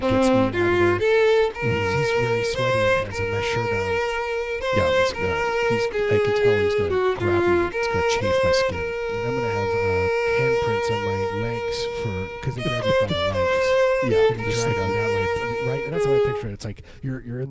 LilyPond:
\new Staff \with { instrumentName = "violin" } { \time 4/4 \tempo 4 = 117 c'4 f'4 a'4 ais'4~ | ais'4 c''4 ais'2~ | ais'4 c''4 ais'4. gis'8~ | gis'4. fis'8 f'4 ais'4 |
c''4 ais'2.~ | ais'1~ | ais'8 dis''8 c''8 d''8 c''4. a'8 | ais'2. gis'4 | }